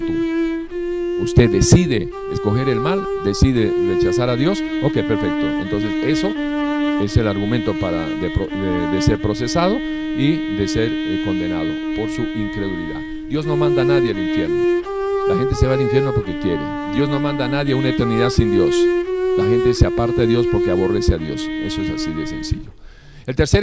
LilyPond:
\new Staff \with { instrumentName = "viola" } { \time 4/4 \tempo 4 = 85 e'4 f'2 g'4~ | g'4 f'4 dis'4 d'4 | dis'4 d'4 dis'2 | d'4 dis'2.~ |
dis'2. f'4 | dis'8 f'8 g'4 gis'4 d'4~ | d'4 dis'8 g'8 f'4 fis'4 | f'2 dis'2 | }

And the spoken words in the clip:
tú. Usted decide escoger el mal, decide rechazar a Dios, ok, perfecto. Entonces eso es el argumento para de, ser procesado y de ser eh, condenado por su incredulidad. Dios no manda a nadie al infierno. La gente se va al infierno porque quiere. Dios no manda a nadie a una eternidad sin Dios. La gente se aparta de Dios porque aborrece a Dios. Eso es así de sencillo. El tercer